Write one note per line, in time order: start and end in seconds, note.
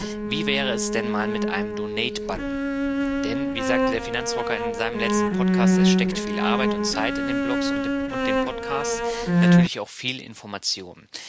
0.00 2.35 G#3
2.38 3.56 C#4
3.56 3.95 C4
3.95 4.93 A#3
4.93 5.31 G#3
5.31 6.10 F#3
6.14 6.93 G#3
6.93 8.10 C#4
8.10 8.47 C4
8.47 9.26 A#3
9.26 9.65 F3